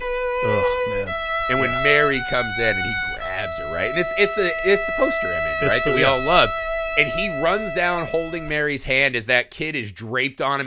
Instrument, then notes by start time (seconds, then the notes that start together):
violin
0.00 B4
1.06 E5
2.12 F#5
3.20 E5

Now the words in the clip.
Oh man. and when Yeah. Mary comes in and he grabs her, right? And it's it's the it's the poster image, It's right? the- that we yeah. all love. And he runs down holding Mary's hand as that kid is draped on him.